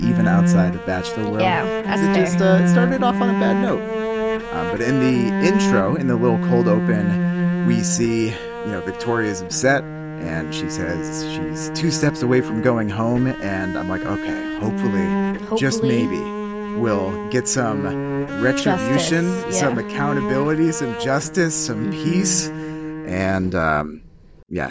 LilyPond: \new Staff \with { instrumentName = "cello" } { \time 4/4 \tempo 4 = 82 f4 ais4 a8 g8 f4 | g4 a4 ais8 a8 g4 | f2. ais4~ | ais4 dis2.~ |
dis2 dis'2 | g4 gis2. | cis4 cis'8 c'8 ais4 gis4 | ais4 dis2. | }